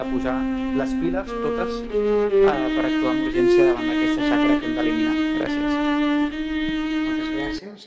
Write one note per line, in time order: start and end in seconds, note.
0.00 1.26 C4
1.26 1.89 A#3
1.90 2.31 G#3
2.31 2.52 G3
2.52 3.33 D#4
3.33 3.75 F4
3.77 4.18 D#4
4.18 4.60 D4
4.61 5.45 D#4
5.46 6.30 D4
6.31 7.57 D#4